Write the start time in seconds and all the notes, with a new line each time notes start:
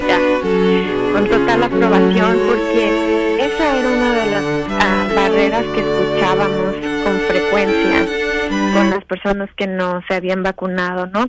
0.00 B3 D4 F#4 B4
0.40 F#3 C#4 A4
0.83 B2 D4 G#4
1.27 C#3 C#4 F4
1.49 B3
1.70 F#3 A3 C#4 F#4
2.13 F#4 A4 C#5
2.34 G#3
2.55 A3 E4
3.40 D4 F#5
4.23 D3
4.67 G3 B4 E5
5.08 A3 C#4 A4
5.30 D5
5.52 D3 A3 F#4
6.80 D4 A4 F#5
7.20 D4
7.66 C#4 E4 G5
8.06 D4 F#5
8.12 D4
8.49 G3 B4 B5
8.70 E4 C#5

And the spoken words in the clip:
ya con total aprobación, porque esa era una de las ah, barreras que escuchábamos con frecuencia con las personas que no se habían vacunado, ¿no?